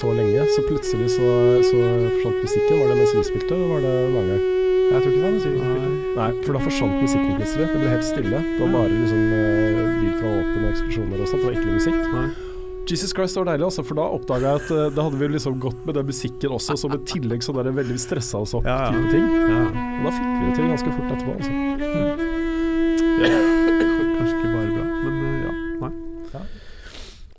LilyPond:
\new Staff \with { instrumentName = "viola" } { \time 4/4 \tempo 4 = 73 gis'4 fis'2 gis'4 | fis'1 | cis'4 dis'4 e'2~ | e'4. fis'8 e'4 fis'4~ |
fis'1~ | fis'2. e'4 | b2 cis'8 d'8 e'4~ | e'1 | }